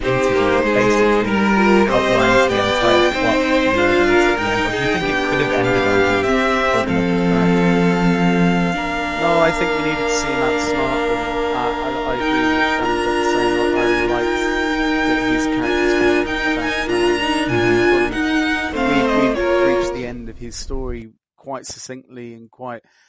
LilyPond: <<
  \new Staff \with { instrumentName = "violin" } { \time 4/4 \tempo 4 = 96 c''2 ais'4 dis''8 f''8 | g''2 f''4 g''4~ | g''4 f''4 e''4 f''4~ | f''1~ |
f''2.~ f''8 g''8~ | g''8 ais''4. gis''8 g''4.~ | g''4 gis''4 g''8 gis''8 ais''4 | gis''4 fis''4 f''8 dis''8 cis''4 | }
  \new Staff \with { instrumentName = "violin" } { \time 4/4 g'4 gis'4 ais'4 c''4 | d''4 c''4. ais'4 gis'8 | g'2. a'4~ | a'2 ais'2~ |
ais'1~ | ais'1~ | ais'1~ | ais'2 c''4 ais'4 | }
  \new Staff \with { instrumentName = "viola" } { \time 4/4 dis'2~ dis'8 f'8 g'4~ | g'8 f'8 dis'4 f'4 dis'4 | d'2 c'2~ | c'2 d'2~ |
d'2.~ d'8 dis'8~ | dis'8 f'2. dis'8~ | dis'4 f'4 dis'4 f'8 dis'8 | f'4 dis'4 c'4 f'4 | }
  \new Staff \with { instrumentName = "cello" } { \time 4/4 c'8 ais8 gis4 g4 c'4 | b4 c'4 d'4 dis'4 | b2 c'4 f4~ | f2 ais2~ |
ais2.~ ais8 dis'8~ | dis'8 d'2 dis'4.~ | dis'4 d'4 dis'4 d'4~ | d'4 dis'4 a4 ais4 | }
>>